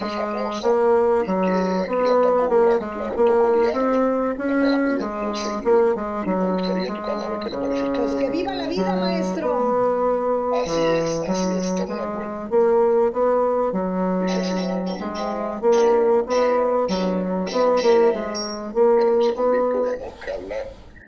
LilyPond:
\new Staff \with { instrumentName = "bassoon" } { \time 4/4 \tempo 4 = 96 gis4 ais4 fis4 b4 | ais8 gis8 ais4 c'4 cis'4 | gis4 ais8 gis8 fis4 gis4 | cis2 fis4 b4~ |
b4 e4 fis4 gis4 | ais4 b4 fis2 | gis4 ais4 b4 fis4 | b8 ais8 gis4 ais4 b4 | }